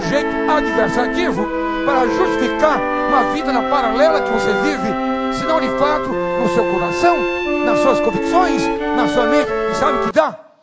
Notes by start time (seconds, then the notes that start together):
0.00 A3 C#4 E4 A4
0.70 C4
1.34 G#3 E4 B4
2.03 A3 C5
2.36 A4
2.68 B3 D4 G4 D5
3.37 C4 E5
3.43 C4
4.05 G3 B3 F5
4.72 C4 E5
5.39 C3 G4 C5
6.08 F3 F4 A5
6.75 F4
7.44 D4 D5
8.09 C#4 E4 A4
8.45 G#5
8.78 D4 F#5
9.12 A4 D5
9.46 A3 C#5 E5
9.80 G4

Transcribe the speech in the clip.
jeito adversativo para justificar uma vida na paralela que você vive, se não de fato no seu coração, nas suas convicções, na sua mente. E sabe o que dá?